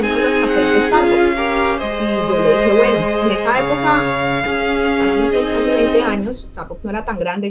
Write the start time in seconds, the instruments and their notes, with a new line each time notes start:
0.00 cello C4, viola D#4, violin G#4 G#5
0.47 violin F#5
0.90 cello C#4, viola F4, violin F5
1.36 viola G4, violin A#4
1.77 cello G#3, viola G#4, violin C5 D#5
3.53 cello C#3, violin C#5 F5
4.43 cello C#4, viola C#4, violin G#4
5.30 cello C4, viola D#4, violin D#5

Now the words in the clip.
uno de los cafés de Starbucks? Y yo le dije, bueno, en esa época, hablando hace casi 20 años, Starbucks no era tan grande,